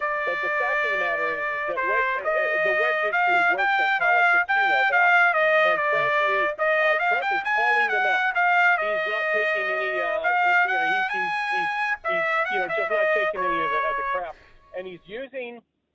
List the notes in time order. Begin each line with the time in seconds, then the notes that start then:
0.00 D5
1.76 C5
2.24 D#5
3.12 F5
3.57 G5
4.00 F5
4.47 G5
4.92 F5
5.33 D#5
5.77 D5
6.58 D#5
6.99 F5
7.21 G5
7.44 G#5
7.88 F#5
8.34 F5
8.77 D#5
10.23 F5
10.67 F#5
11.09 G#5
12.03 E5
12.45 F#5
12.68 E5
12.89 D#5
13.36 C#5